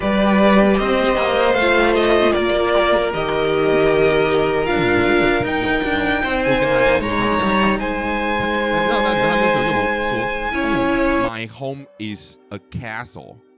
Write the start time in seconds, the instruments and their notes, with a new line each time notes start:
0.00 cello G3, viola G4, violin B4 D5
0.77 cello C4, violin C5 D#5
1.16 cello A#3
1.54 cello A3, violin F5
1.60 viola F4
1.94 violin D#5
2.32 cello A#3, violin A#4 D5
3.13 cello D#3, viola G4, violin D#5
4.65 cello D4, viola F4, violin F5
5.42 cello D#4, viola D#4, violin G5
5.84 cello D4
6.23 cello C4, violin C5
6.43 violin G#5
6.62 cello A#3
7.00 cello G#3, violin C#5 A#5
7.42 cello G3
7.79 cello G#3, violin C5 G#5
10.51 cello C#4, viola E4, violin C#5